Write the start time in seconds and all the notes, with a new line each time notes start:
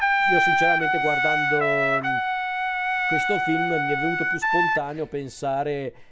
0.00 G5
0.80 F#5
1.60 E5
2.03 F#5
4.41 A5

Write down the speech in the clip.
Io sinceramente guardando mm, questo film mi è venuto più spontaneo pensare